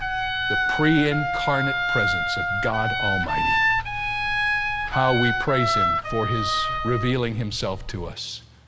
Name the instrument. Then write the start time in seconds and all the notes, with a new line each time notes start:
oboe
0.00 F#5
1.10 F5
2.72 F#5
3.28 A5
3.85 G#5
4.92 F#5
5.47 E5
6.04 D#5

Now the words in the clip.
the pre incarnate presence of God Almighty. How we praise Him for His revealing Himself to us.